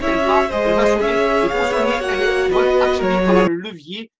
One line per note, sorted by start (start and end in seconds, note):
0.00 0.51 C#4
0.00 0.22 E4
0.00 0.48 C#5
0.00 0.51 E5
0.22 0.47 F#4
0.48 1.00 G#3
0.48 2.00 G#4
0.48 0.98 C5
0.48 1.01 D#5
1.00 1.50 C#4
1.00 2.49 C#5
1.00 1.48 E5
1.48 2.00 B3
1.48 1.72 F5
1.72 1.85 E5
1.89 2.00 F5
2.00 2.50 A#3
2.00 3.25 F#4
2.00 2.50 F#5
2.49 3.00 B3
2.49 2.97 B4
2.49 3.01 D#5
2.97 3.48 F#3
2.97 3.22 A#4
2.97 3.48 C#5
3.25 3.48 F4
3.25 3.48 G#4